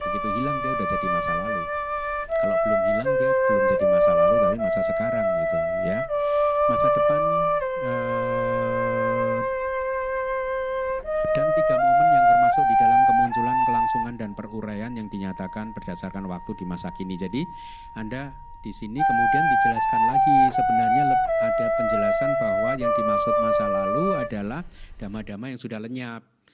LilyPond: \new Staff \with { instrumentName = "flute" } { \time 4/4 \tempo 4 = 79 d''2. e''4 | c''4 d''4 e''2 | d''2 c''2~ | c''2~ c''8 dis''4 f''8~ |
f''8 g''4 a''4 ais''4.~ | ais''1~ | ais''4 g''4 a''8 g''8 fis''4 | e''2 d''2 | }